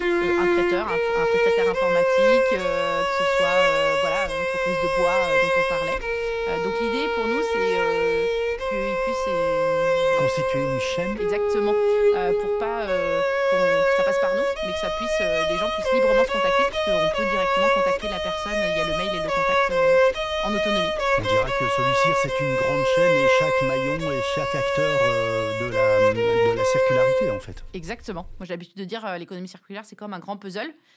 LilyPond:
\new Staff \with { instrumentName = "violin" } { \time 4/4 \tempo 4 = 70 f'4 ais'4 c''4 cis''4~ | cis''4 c''2 ais'4~ | ais'2 c''2~ | c''4 gis'2 cis''4~ |
cis''4 dis''4. c''8 cis''8 dis''8 | cis''4 dis''4. cis''8 c''8 dis''8~ | dis''8 cis''16 c''16 cis''4 c''2 | cis''2 c''8 ais'8 c''4 | }